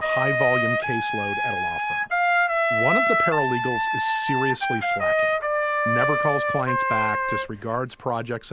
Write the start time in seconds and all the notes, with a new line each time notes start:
0.00 D#5
0.81 G#5
2.10 F5
2.48 E5
3.31 A5
4.60 G5
4.81 F5
4.99 D#5
5.41 D5
6.66 C5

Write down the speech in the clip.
high volume caseload at a law firm. One of the paralegals is seriously slacking, never calls clients back, disregards projects